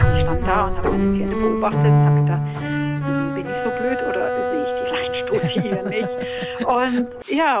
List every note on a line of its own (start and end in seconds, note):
0.00 0.42 B3
0.42 0.85 F#3
0.88 1.32 G3
1.32 1.71 A3
1.71 2.58 D3
2.61 3.01 D4
3.01 3.44 C#4
3.44 7.21 B3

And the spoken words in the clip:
Und mhm. ich stand da und habe meine Pferde beobachtet und habe gedacht, bin ich so blöd oder sehe ich die Leinstudie hier nicht? Und ja,